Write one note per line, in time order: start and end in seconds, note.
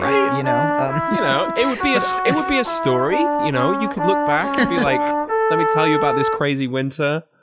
0.01 0.43 C#4
0.43 0.87 D4
0.87 1.76 E4
1.79 2.66 F#4
2.66 3.09 E4
3.09 3.53 D4
3.53 3.97 C#4
3.97 4.40 D4
4.40 4.84 C#4
4.88 5.28 D4
5.28 6.39 A4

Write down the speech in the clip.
Right. You know, um, you know, it would be a it would be a story. You know, you could look back and be like, "Let me tell you about this crazy winter